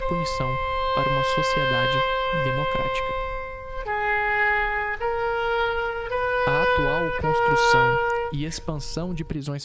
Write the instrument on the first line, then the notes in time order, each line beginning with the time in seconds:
oboe
0.00 C5
3.85 G#4
4.99 A#4
6.10 B4
7.22 A#4